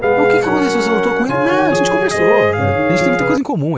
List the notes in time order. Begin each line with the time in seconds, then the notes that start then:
0.00 G#3 B3 G#4 F5
0.42 F#3 C#4 A#4 F#5
1.27 C#3 F4 C#5 G#5
1.48 D#3 F#4
1.70 F3 G#4
1.92 F#3
2.10 G#3 C5 D#5
2.53 C#3 C#5 F5
2.75 D#3
2.99 F3
3.19 C#3 B4